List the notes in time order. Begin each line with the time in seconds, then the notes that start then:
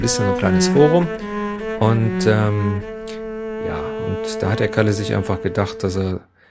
0.02 B3
0.42 F#3
0.77 B3
1.03 A3
1.20 G#3
1.59 A3
1.83 G3
2.00 F#3
2.44 G#3
2.80 A3